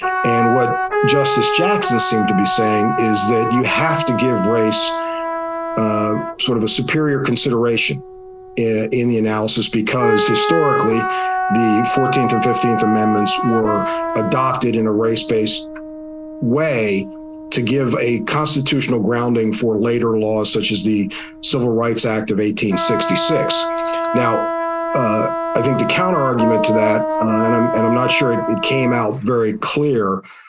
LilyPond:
\new Staff \with { instrumentName = "trombone" } { \time 4/4 \tempo 4 = 66 fis'4 gis'4 fis'2 | e'2. fis'4~ | fis'2. gis'4 | fis'2. e'4 |
dis'1~ | dis'1~ | dis'4 e'2.~ | e'4 dis'4 e'2 | }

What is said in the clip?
And what Justice Jackson seemed to be saying is that you have to give race uh, sort of a superior consideration in, in the analysis because historically the 14th and 15th Amendments were adopted in a race based way to give a constitutional grounding for later laws such as the Civil Rights Act of 1866. Now, uh, I think the counter argument to that, uh, and I'm and I'm not sure it, it came out very clear,